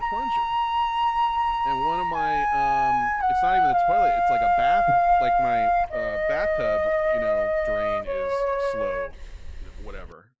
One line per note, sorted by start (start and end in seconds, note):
0.00 2.13 A#5
2.13 3.20 G#5
3.20 3.73 F#5
3.73 5.87 F5
5.89 8.04 D#5
8.05 9.12 C#5